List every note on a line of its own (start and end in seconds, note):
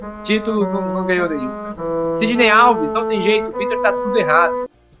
0.00 0.58 G#3
0.58 1.16 F#3
1.16 1.74 G#3
1.76 2.33 E3
2.33 3.50 A3
3.52 4.66 B3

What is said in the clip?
títulos não, não ganhou nenhum. Né? Sidney Alves, não tem jeito, o Vitor tá tudo errado.